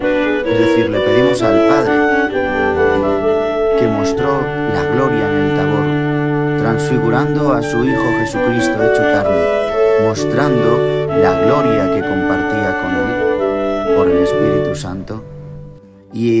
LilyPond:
<<
  \new Staff \with { instrumentName = "clarinet" } { \time 4/4 \tempo 4 = 130 b'4 cis''4 d''4 e''4 | fis''4 g''4 fis''8 e''4.~ | e''4 fis''2.~ | fis''1~ |
fis''8 g''8 a''4 g''4 fis''4 | e''2 d''2 | e''2 fis''2~ | fis''4 e''4. d''4. | }
  \new Staff \with { instrumentName = "horn" } { \time 4/4 fis'8 gis'8 ais'4 b'4 a'4~ | a'4 g'8 a'8 b'4 a'4~ | a'1~ | a'1~ |
a'2 b'8 cis''8 d''4~ | d''4 cis''4 a'2~ | a'1 | b'2 a'2 | }
  \new Staff \with { instrumentName = "viola" } { \time 4/4 d'4 e'4 fis'4 e'4 | d'8 cis'8 d'2. | cis'4 d'2.~ | d'1~ |
d'4 e'4 d'8 e'8 fis'8 d'8 | b'4 a'4 fis'2 | cis'2 d'2~ | d'2 cis'4 fis'4 | }
  \new Staff \with { instrumentName = "tuba" } { \time 4/4 b2. cis'4 | d'4 b4 a8 g8 a4~ | a4 d2.~ | d1 |
d'4 cis'4 b4 a4 | gis4 a4 d2 | a2 d'4 cis'4 | b8 a8 g4 a4 d4 | }
>>